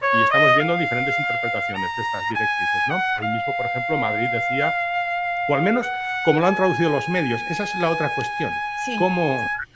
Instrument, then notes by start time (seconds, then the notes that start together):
trumpet
0.01 C#5
0.31 D#5
0.59 F5
1.74 A#5
2.34 G#5
2.90 F#5
3.21 F5
5.81 F#5
6.41 G#5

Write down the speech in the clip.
Y estamos viendo diferentes interpretaciones de estas directrices. ¿no? Hoy mismo, por ejemplo, Madrid decía, o al menos como lo han traducido los medios, esa es la otra cuestión. Sí. ¿Cómo,